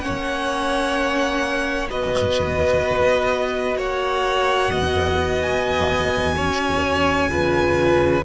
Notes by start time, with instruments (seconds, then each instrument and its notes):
0.00 cello A#3, viola C#4, violin C#5 F#5
1.89 cello B3, viola F#4, violin B4 D#5
3.76 cello A#3, violin C#5 F#5
4.70 cello B3, violin D#5
5.42 violin G#5
6.36 cello C#4, violin C#5
7.29 cello C#3, viola F4, violin B4